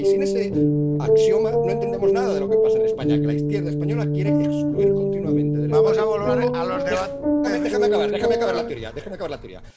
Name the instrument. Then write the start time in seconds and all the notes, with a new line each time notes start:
tuba
0.00 G3
0.51 D3
1.05 A3
1.50 A#3
2.00 G3
2.47 A3
3.01 D3
4.24 D4
4.76 G3
5.24 D3
5.70 A3
6.24 B3
6.72 C#4
7.22 D4
7.69 G#3
8.20 A#3